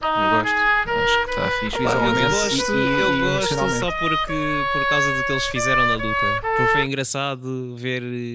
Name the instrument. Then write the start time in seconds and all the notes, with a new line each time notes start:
oboe
0.01 D#4
0.43 G#4
0.86 A#4
1.26 B4
1.73 A#4
2.58 B4
3.41 A#4
3.87 D#5
4.27 C#5
5.54 D5
5.98 C#5
6.42 A4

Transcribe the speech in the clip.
Eu gosto. Acho que está fixe Opa, visualmente. Eu gosto, e, e, eu e gosto só porque, por causa do que eles fizeram na luta. Porque foi engraçado ver,